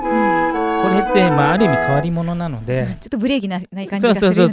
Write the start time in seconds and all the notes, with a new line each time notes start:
0.00 B3 E4 G#4 G#5
0.51 A3 C#5 F#5
1.04 B3 D#4 B4
1.29 A4
1.54 E3 B3 G#4 E5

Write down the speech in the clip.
うん。これって、まあ、ある意味変わり者なので、ちょっとブレーキなない感じそうがするよね。